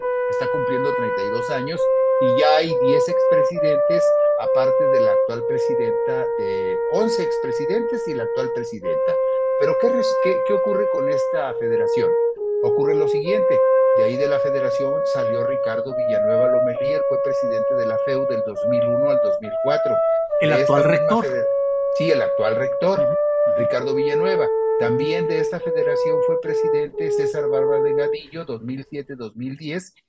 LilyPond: \new Staff \with { instrumentName = "horn" } { \time 4/4 \tempo 4 = 68 b'2 c''4 b'8 c''8 | d''4 c''4 ais'2~ | ais'2 c''2~ | c''4 ais'4 gis'4 c''4 |
cis''2 dis''4 cis''4~ | cis''4 d''4 e''4 d''4 | cis''2 d''4 a'4~ | a'4 b'4 a'8 gis'8 a'4 | }